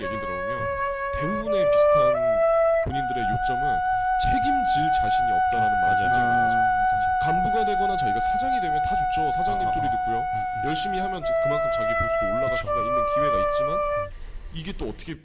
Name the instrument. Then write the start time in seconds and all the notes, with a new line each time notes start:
flute
0.00 C#5
1.45 D5
2.13 E5
2.88 F#5
11.20 E5
12.65 D5